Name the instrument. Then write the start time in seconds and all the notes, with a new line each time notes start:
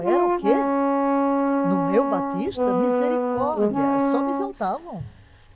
saxophone
0.00 F4
0.38 C#4
2.54 B3
3.54 G#3
3.71 C#4